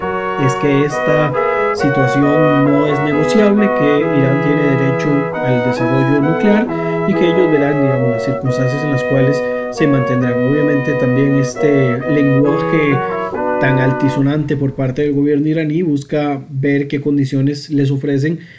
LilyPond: <<
  \new Staff \with { instrumentName = "trumpet" } { \time 4/4 \tempo 4 = 135 cis''2 dis''4 e''4 | fis''4 dis''4 e''2 | dis''4 e''2. | fis''4 gis''4 fis''4 e''4~ |
e''2. dis''4~ | dis''2 cis''4 dis''4~ | dis''2 e''4 dis''4 | cis''2 b'2 | }
  \new Staff \with { instrumentName = "horn" } { \time 4/4 ais'2 b'2 | cis''4 b'4. ais'8 b'4~ | b'1~ | b'2 a'4 gis'4 |
b'4 cis''2 b'4~ | b'2 cis''4 b'4~ | b'2 cis''4 b'4~ | b'4 ais'4 fis'2 | }
  \new Staff \with { instrumentName = "trombone" } { \time 4/4 fis'2. gis'4 | fis'2 e'8 fis'8 gis'4 | fis'4 gis'2. | dis'4 e'4. dis'8 e'4 |
gis'2 fis'2~ | fis'1~ | fis'1 | gis'4 fis'8 e'8 d'2 | }
  \new Staff \with { instrumentName = "tuba" } { \time 4/4 fis2 b4 ais8 gis8 | ais4 b4 cis'4 b4~ | b4 e2. | b4 e'4 b4 e4 |
e'8 dis'8 cis'4 ais4 b4~ | b2 ais4 b4~ | b2 ais4 b4 | e4 fis4 b2 | }
>>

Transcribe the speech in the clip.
es que esta situación no es negociable, que Irán tiene derecho al desarrollo nuclear y que ellos verán, digamos, las circunstancias en las cuales se mantendrán. Obviamente también este lenguaje tan altisonante por parte del gobierno iraní busca ver qué condiciones les ofrecen